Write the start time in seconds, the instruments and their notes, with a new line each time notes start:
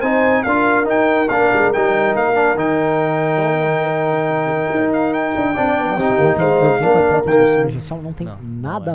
0.00 tuba C4, trombone D#4, horn C5, trumpet G#5
0.43 tuba D4, trombone F4, horn A#4, trumpet F5
0.84 trombone D#4, tuba D#4, trumpet G5
1.28 tuba A#3, trombone D4, trumpet F5
1.53 tuba G#3
1.72 tuba G3, trombone D#4, trumpet G5
2.14 tuba A#3, trumpet F5
2.34 trombone D4
2.54 tuba D#3, trombone D#4, trumpet G5
4.70 tuba D#4
4.92 trumpet F5
5.13 trumpet G5
5.35 tuba D4
5.52 tuba C4, trombone D4, horn D5
5.78 tuba B3
5.95 tuba C4, trombone D#4, horn G4
6.17 tuba A#3
6.37 tuba G#3, horn C5, trumpet F5
6.81 tuba A#3, trombone D4, horn A#4
7.25 tuba D#3, trombone A#3, trumpet G5